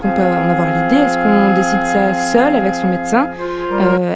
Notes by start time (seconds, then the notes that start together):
0.00 F3 C4 G#4 F5
3.37 F4 C5
3.69 G3 A#4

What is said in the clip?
qu'on peut en avoir l'idée? Est-ce qu'on décide ça seul avec son médecin? Euh,